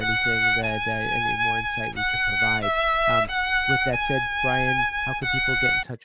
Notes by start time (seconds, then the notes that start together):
0.00 F#5
0.63 G#5
1.95 F#5
2.61 E5
3.28 F#5
3.92 G#5
5.21 F#5